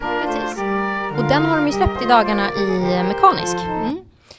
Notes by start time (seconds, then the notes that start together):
0.00 A#3 D4 F4 A#4
0.26 A3 C5
0.54 G3 G4 A#4 D5
1.10 D3 F4 F5
1.67 G3 G4 D#5
1.95 A3 F4 C5
2.24 A#3 D5
2.53 G4 A#4
2.65 G#4
2.77 D#3 G4 C5
3.36 F3 F4 A4
3.64 D#4